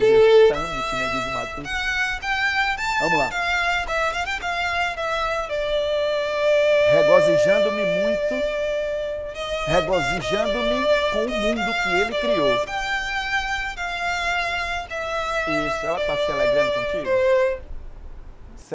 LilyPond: \new Staff \with { instrumentName = "violin" } { \time 4/4 \tempo 4 = 109 a'4 e''2 fis''4 | g''4 a''4 f''4 e''8 f''16 g''16 | f''4 e''4 d''2~ | d''1~ |
d''4 dis''4 f''8 dis''8 d''4~ | d''8 dis''8 f''4 d''4 g''4~ | g''4 f''2 e''4~ | e''4 d''2 c''4 | }